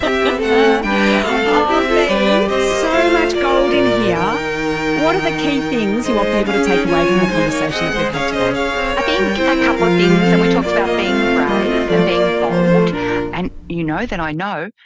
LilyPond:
<<
  \new Staff \with { instrumentName = "violin" } { \time 4/4 \tempo 4 = 144 e''4 fis''4 g''4 f''4 | e''4 d''4 dis''4 f''4 | d''2 g''2~ | g''2~ g''8 dis''4 f''8 |
g''8 gis''2 fis''4 f''8 | dis''8 f''4 g''2 f''8~ | f''4. d''8 dis''8 f''4 dis''8~ | dis''8 d''4. c''4 ais'4 | }
  \new Staff \with { instrumentName = "violin" } { \time 4/4 g'4 a'4 b'4 a'4 | g'8 a'8 b'4 c''2 | ais'1~ | ais'2~ ais'8 c''4 gis'8~ |
gis'8 cis''4 c''8 cis''8 dis''8 c''8 cis''8 | c''8 cis''2 c''8 ais'4 | g'8 a'4 f'2~ f'8~ | f'1 | }
  \new Staff \with { instrumentName = "viola" } { \time 4/4 c'2 d'4 c'8 d'8 | e'8 f'8 g'2 f'4~ | f'2 dis'2~ | dis'2.~ dis'8 cis'8 |
dis'8 f'4 dis'4 gis'4.~ | gis'4. ais'4 e'4 f'8~ | f'8 c'4 ais4 c'4 ais8 | c'8 a8 ais4. a8 d'4 | }
  \new Staff \with { instrumentName = "cello" } { \time 4/4 c'8 b8 a4 g4 a8 b8 | c'4 g4 c'8 ais8 a4 | ais4 ais,4 dis2~ | dis2~ dis8 gis4 cis'8~ |
cis'4 fis8 gis8 ais8 c'8 gis8 cis'8~ | cis'4 c'8 ais8 g8 c'4 f8~ | f4. ais4 a4 g8 | a8 f8 ais4 f4 ais,4 | }
>>